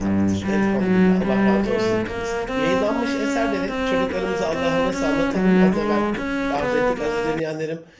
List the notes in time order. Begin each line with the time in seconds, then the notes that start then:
0.00 G2
0.44 G3
0.80 F#3
1.24 G3
1.64 A3
2.06 A#3
2.48 C4
2.86 C#4
3.68 C4
4.11 A#3
4.53 C4
4.93 C#4
5.34 F#3
5.73 G#3
6.17 C#4
6.59 B3
6.96 A#3